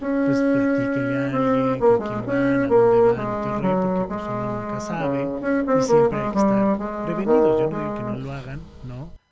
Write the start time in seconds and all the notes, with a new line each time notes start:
0.00 C#4
1.31 C4
1.80 A#3
1.98 G#3
2.26 C#4
2.68 A#3
3.16 G#3
3.61 F#3
4.08 G#3
4.97 C#3
5.40 C#4
5.66 C4
5.87 A#3
6.11 G#3
6.33 G3
6.77 G#3
7.25 D#3
7.70 G#3